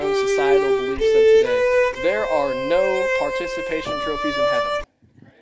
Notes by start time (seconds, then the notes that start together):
0.00 G4
0.99 A4
1.44 B4
1.94 C5
3.84 D5